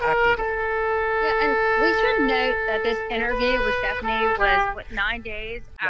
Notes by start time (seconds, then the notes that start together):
0.00 A#4
0.37 A4
3.29 B4
4.03 A4
4.38 G4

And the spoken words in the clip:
acting differently. Yeah, and we should note that this interview with Stephanie was what nine days yeah.